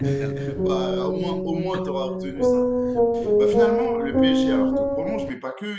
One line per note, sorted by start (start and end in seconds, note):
0.00 0.57 C#3
0.57 2.33 F#3
2.39 2.95 B3
2.95 3.24 A#3
3.25 3.53 G#3
3.53 4.12 A#3
4.13 4.70 C4
4.70 5.29 C#4